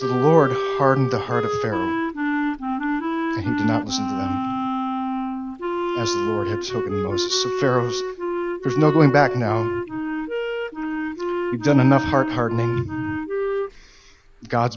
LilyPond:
\new Staff \with { instrumentName = "clarinet" } { \time 4/4 \tempo 4 = 140 g'2. gis'4 | e'4 d'4 c'8 d'8 e'4 | d'4 c'2.~ | c'4 f'2~ f'8 fis'8 |
gis'8 f'8 fis'2 f'4 | fis'2 f'4 dis'4 | ais'4 dis'4 f'4 dis'4~ | dis'4 f'4 dis'4 g'4 | }